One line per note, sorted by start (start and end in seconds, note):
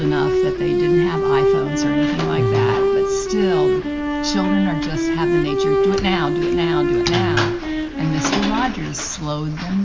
0.00 0.55 F#4
0.57 1.11 F4
1.11 1.64 G4
1.64 2.17 D4
2.17 3.26 G4
3.26 3.80 F#4
3.82 4.91 D4
4.93 5.18 E4
5.18 5.46 F4
5.46 6.00 G4
6.02 7.61 F4
7.61 7.88 D#4
7.92 8.74 C#4